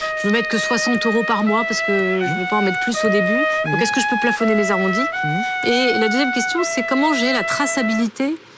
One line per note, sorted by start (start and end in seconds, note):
0.00 1.45 D#5
1.45 2.18 E5
2.20 2.93 F#5
2.93 3.65 D#5
3.65 4.38 G#5
4.39 5.12 E5
5.12 6.57 F#5
6.57 8.04 E5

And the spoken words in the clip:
je veux mettre que 60 euros par mois parce que je ne veux pas en mettre plus au début. Donc est-ce que je peux plafonner mes arrondis? Mmh. Et la deuxième question, c'est comment j'ai la traçabilité